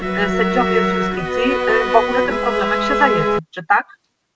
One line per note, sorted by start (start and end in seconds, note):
0.00 1.13 F#3
0.00 2.26 F#4
0.00 0.31 B4
0.00 1.14 E5
0.32 1.13 A#4
1.13 2.28 B3
1.13 3.39 B4
1.13 2.29 D#5
2.28 3.39 G#3
2.28 3.39 G#4
2.28 3.39 E5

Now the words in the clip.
e, sędziowie z justycji e, w ogóle tym problemem się zajęli, czy tak?